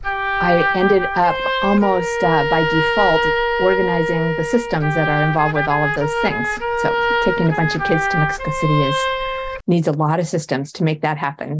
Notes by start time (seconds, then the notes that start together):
0.03 G4
1.22 C5
1.80 A#4
4.81 G4
5.37 G#4
5.54 G4
5.68 G#4
5.99 A#4
6.29 G#4
6.59 A#4
7.49 G#4
7.78 G4
8.38 C5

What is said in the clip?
I ended up almost uh, by default organizing the systems that are involved with all of those things. So taking a bunch of kids to Mexico City is needs a lot of systems to make that happen.